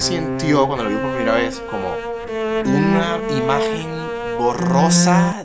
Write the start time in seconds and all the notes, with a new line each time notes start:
0.00 C3
0.78 C4
1.52 A#3
2.28 A3
2.65 G3
3.04 A3
3.79 A#3
4.58 F3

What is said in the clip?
sintió, cuando lo vi por primera vez, como una imagen borrosa